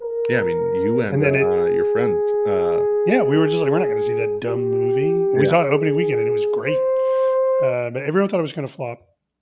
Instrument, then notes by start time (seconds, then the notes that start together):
horn
0.00 A#4
1.09 G#4
4.44 G4
5.56 G#4
6.64 C5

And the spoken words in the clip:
yeah i mean you and, And then it- uh, your friend uh Yeah, we were just like, we're not going to see that dumb movie. And we saw it opening weekend and it was great. Uh, but everyone thought it was going to flop.